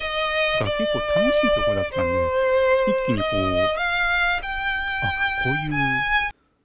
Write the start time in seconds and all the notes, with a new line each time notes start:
0.00 D#5
0.64 D5
1.91 C5
3.17 D#5
3.77 F5
4.42 G5
5.71 G#5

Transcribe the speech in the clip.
が結構楽しい曲だったんで、一気にこう、あ、こういう、